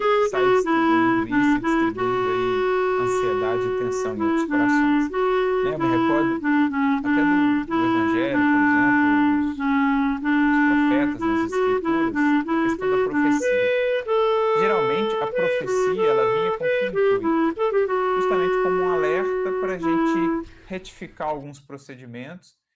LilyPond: \new Staff \with { instrumentName = "clarinet" } { \time 4/4 \tempo 4 = 94 gis'8 fis'8 e'4 d'8 e'8 fis'4~ | fis'2~ fis'8 e'8 d'4 | fis'4 e'4 d'8 cis'8 d'4 | e'4 d'2 cis'4 |
d'4. e'8 fis'8 e'8 d'8 e'8 | fis'8 d'8 b'4 a'2 | b'8 fis'8 a'4 b'8 g'8 e'8 a'16 g'16 | fis'2. e'4 | }